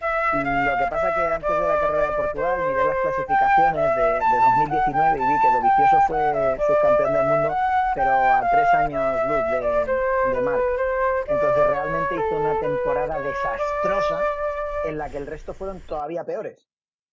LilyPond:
\new Staff \with { instrumentName = "flute" } { \time 4/4 \tempo 4 = 128 e''4 f''4 e''4 d''4~ | d''4 c''2 g''4 | e''4 a''4 fis''8 g''8 a''4 | g''4 fis''8 e''8 d''4 e''4 |
fis''4 g''4 f''4 e''4~ | e''8 d''8 c''4 b'4 c''4 | d''4 cis''4 a'4 b'4 | cis''4 d''2. | }